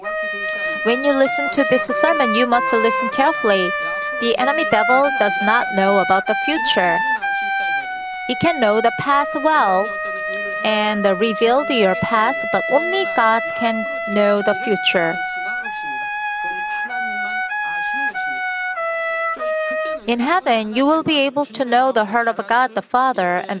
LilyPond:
\new Staff \with { instrumentName = "trumpet" } { \time 4/4 \tempo 4 = 96 dis''2 f''8 dis''8 d''4 | c''4 d''2 dis''8 f''8 | g''4 fis''4 g''8 a''4 g''8~ | g''8 fis''2 dis''4.~ |
dis''2~ dis''8 e''4.~ | e''2. fis''4~ | fis''4 gis''2 fis''4 | gis''4 fis''4 e''4 dis''4 | }